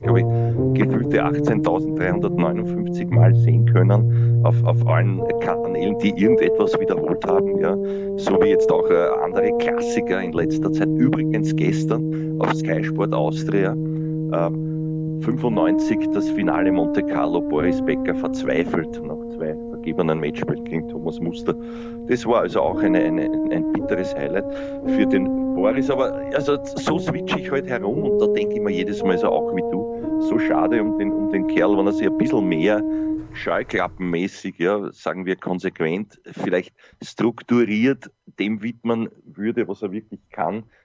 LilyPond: \new Staff \with { instrumentName = "tuba" } { \time 4/4 \tempo 4 = 58 ais,8 c8 d8 dis8 f4 ais,4~ | ais,4 ais4 a4 g4 | a4 ais4 dis2~ | dis2. dis'4 |
d'4 c'4 ais2~ | ais2 dis'4 cis'4 | c'4 cis'4 fis4 gis4 | ais4 dis'2. | }